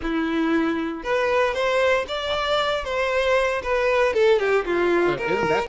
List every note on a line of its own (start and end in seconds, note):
0.02 1.03 E4
1.03 1.54 B4
1.54 2.05 C5
2.07 2.84 D5
2.84 3.62 C5
3.62 4.13 B4
4.13 4.39 A4
4.39 4.65 G4
4.65 5.17 F4
5.17 5.67 A#4